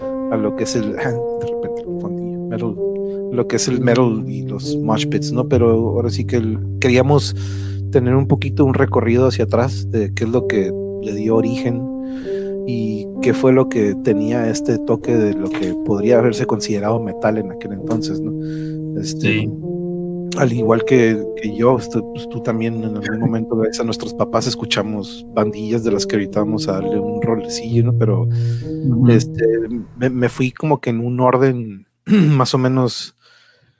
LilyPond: \new Staff \with { instrumentName = "tuba" } { \time 4/4 \tempo 4 = 65 c'4 ais4 f4 g4 | c4 d4 g,2~ | g,2.~ g,16 g8.~ | g16 c'4 g4 c'4 d'8.~ |
d'16 dis'4 gis4 ais4 dis8.~ | dis4~ dis16 f4 a4 ais8.~ | ais2.~ ais8 gis8 | g8 dis8 ais4 ais,4 dis4 | }